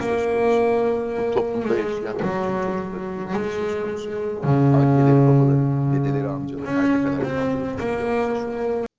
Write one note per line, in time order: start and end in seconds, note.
0.00 1.65 A#3
1.65 2.20 G#3
2.22 3.33 F#3
3.33 4.43 G#3
4.43 6.64 C#3
6.64 7.20 C#4
7.23 7.78 C4
7.79 8.86 A#3